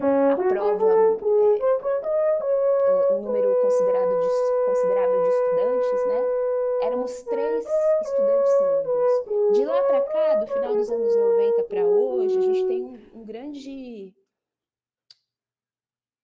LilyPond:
\new Staff \with { instrumentName = "horn" } { \time 4/4 \tempo 4 = 149 cis'4 fis'8 gis'8 a'4 gis'4 | c''8 cis''8 dis''4 cis''2 | b'1~ | b'1~ |
b'2 ais'4 dis''4 | cis''2 b'4 gis'4 | cis''4 dis''4 cis''8 gis'8 ais'4~ | ais'4 gis'4 fis'2 | }